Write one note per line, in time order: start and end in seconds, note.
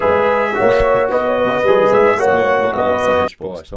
0.00 0.56 G#3
0.00 0.54 G#4
0.00 0.52 B4
0.00 1.10 E5
0.54 1.09 A#3
0.54 1.64 F#4
0.54 1.10 C#5
1.09 1.63 B3
1.09 1.24 B4
1.09 1.92 D#5
1.25 1.37 C#5
1.37 2.18 B4
1.63 1.90 G3
1.63 2.18 G#4
1.90 2.17 G#3
1.90 2.20 E5
2.17 2.72 A#3
2.17 3.28 F#4
2.17 2.73 C#5
2.17 2.75 F#5
2.74 3.28 B3
2.74 3.28 B4
2.74 3.28 D#5